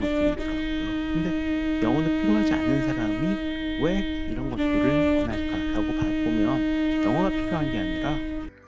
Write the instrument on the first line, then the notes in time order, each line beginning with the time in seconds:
viola
0.00 D4
0.38 D#4
4.57 D4
5.31 D#4